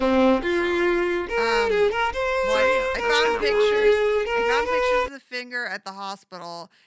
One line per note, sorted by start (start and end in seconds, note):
0.00 0.41 C4
0.42 1.27 F4
1.28 1.70 A#4
1.70 1.91 G#4
1.91 2.12 A#4
2.13 2.97 C5
2.97 3.39 A#4
3.40 4.25 G#4
4.25 4.65 A#4
4.65 5.08 B4